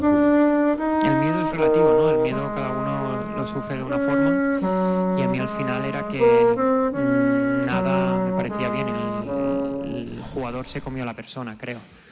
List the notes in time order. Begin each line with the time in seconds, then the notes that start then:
0.00 D4
0.78 D#4
1.56 D#3
2.30 G#3
3.88 C#4
4.60 F#3
5.37 G#3
6.18 A#3
6.55 C4
6.92 C#4
7.71 F#3
8.48 G#3
9.24 C#3